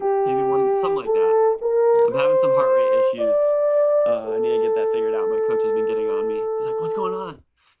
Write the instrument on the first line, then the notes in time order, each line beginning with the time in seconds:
horn
0.00 G4
1.05 A4
1.61 A#4
2.11 C5
3.17 D5
4.24 A4